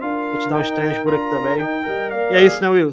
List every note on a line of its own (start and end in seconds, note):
0.00 0.53 D4
0.00 0.52 F4
0.00 1.85 A#4
0.00 0.53 F5
0.53 1.05 D#4
0.53 1.07 D#4
0.53 1.06 G5
1.05 1.58 D4
1.05 1.57 F4
1.05 1.58 A#5
1.58 1.84 D#4
1.58 1.82 D#4
1.58 2.10 G5
1.82 2.12 G3
1.82 2.34 A#4
1.82 2.10 D#5
2.10 2.62 A#3
2.10 2.62 D5
2.10 2.62 F5
2.35 2.61 G#4